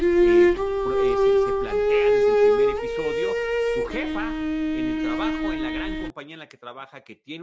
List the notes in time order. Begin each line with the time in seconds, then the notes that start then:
0.00 F4
0.56 G4
1.68 G#4
2.78 A#4
3.89 D#4